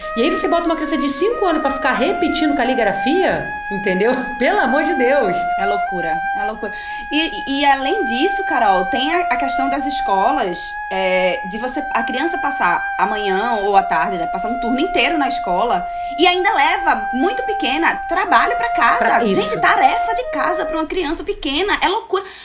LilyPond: \new Staff \with { instrumentName = "flute" } { \time 4/4 \tempo 4 = 92 dis''4 cis''4 dis''4 f''4 | g''4 gis''2 g''4 | f''4 g''4 gis''2 | g''2 f''4 g''4 |
gis''2 g''2~ | g''4 f''2.~ | f''4 g''2. | f''4. dis''8 f''4 dis''4 | }